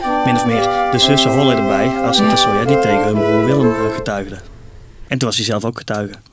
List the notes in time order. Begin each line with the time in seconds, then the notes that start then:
0.00 B3 D4 D5 G5
0.50 G4 F5
0.95 C5 E5
1.01 C4
1.94 F5
2.14 B3 D5 G5
2.63 A3 C4 C5 F5
2.86 D4
3.10 G#3 E4 B4 E5
3.48 D5
3.59 A3 A4 C5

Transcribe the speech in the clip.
min of meer de zussen Holleder bij. Als het ja. zo, ja, die tegen hun broer Willem getuigden. En toen was hij zelf ook getuige.